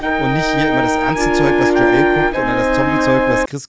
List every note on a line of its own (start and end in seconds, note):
0.00 1.15 D#4
0.00 2.33 A#4
0.00 1.13 G5
1.13 2.30 D4
1.13 2.32 F4
1.13 1.71 G#5
1.74 2.32 G5
2.32 3.46 C4
2.32 3.46 D#4
2.32 3.46 C5
2.32 3.46 G#5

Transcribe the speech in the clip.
und nicht hier immer das ernste Zeug, was Joel guckt oder das Zombie-Zeug, was Chris